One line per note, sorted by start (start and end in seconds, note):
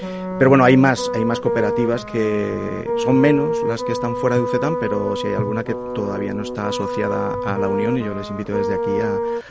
0.00 0.94 F#3
0.95 1.41 B3
1.43 1.90 A#3
1.91 2.84 G#3
2.84 3.76 A#3
3.76 5.63 B3
5.63 6.57 B2
6.59 7.53 B3
7.53 7.98 A#3
7.98 8.45 G#3
8.51 9.41 A#3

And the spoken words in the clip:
Pero bueno, hay más, hay más cooperativas que son menos las que están fuera de UCETAM, pero si hay alguna que todavía no está asociada a la Unión y yo les invito desde aquí a,